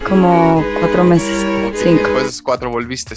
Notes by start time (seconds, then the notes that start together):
0.00 C#4 E4 G#4
0.29 F#4 A#4
0.55 G#3 D#4 G#4 B4
1.15 G3 E4 A#4 C#5
1.71 G#3 D#4 G#4 B4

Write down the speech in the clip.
Como cuatro meses. Ok, cinco. después cuatro volviste.